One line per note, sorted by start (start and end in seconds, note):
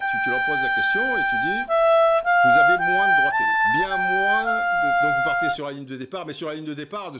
0.00 1.67 G5
1.67 2.23 E5
2.23 2.78 F5
2.78 3.31 G5
3.31 3.86 A5
3.89 4.44 G5
4.44 5.55 F5